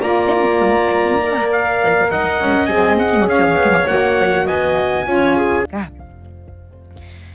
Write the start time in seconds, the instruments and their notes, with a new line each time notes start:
0.00 double bass A#3, saxophone F4, clarinet D5, trumpet A#5
1.21 saxophone A#4
1.52 trumpet F5
2.11 double bass D#4, clarinet D#5, trumpet F#5
2.40 double bass C#4
2.65 double bass C4, saxophone G#4, trumpet G#5
2.98 trumpet F#5
3.27 double bass C#4, clarinet C#5, trumpet F5
3.54 double bass B3
3.86 double bass A#3, saxophone F#4, trumpet F#5
4.44 double bass B3, clarinet D#5, trumpet G#5
5.03 double bass C#4, saxophone F4, clarinet C#5
5.36 clarinet G#4